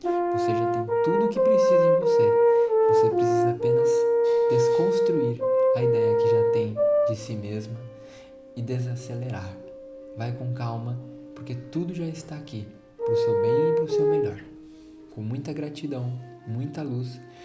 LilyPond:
\new Staff \with { instrumentName = "horn" } { \time 4/4 \tempo 4 = 134 f'2 ais'4 c''4~ | c''8 ais'4. a'4 f'4 | ais'1 | c''4 ais'2 d''4 |
c''1~ | c''1~ | c''1~ | c''4 ais'2 gis'4 | }